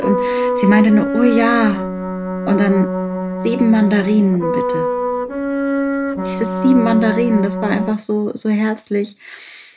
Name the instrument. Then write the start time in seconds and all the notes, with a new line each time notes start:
bassoon
0.00 B3
0.86 C#4
1.73 F#3
4.39 B3
5.27 C#4
6.16 F#3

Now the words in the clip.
und sie meinte nur, oh ja, und dann sieben Mandarinen bitte dieses sieben Mandarinen, das war einfach so, so herzlich.